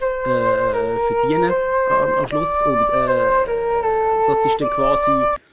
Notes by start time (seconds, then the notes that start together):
0.00 C5
0.73 A#4
1.49 C5
2.30 D5
3.07 C5
3.47 A#4
3.81 A4
4.60 D5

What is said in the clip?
äh, verdienen am, am Schluss. Und äh, das ist dann quasi...